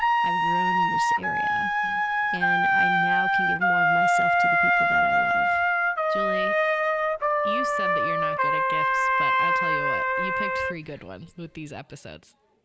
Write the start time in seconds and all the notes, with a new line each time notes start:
0.00 A#5
1.22 G#5
2.39 G5
3.60 F5
5.96 D#5
7.21 D5
8.38 C5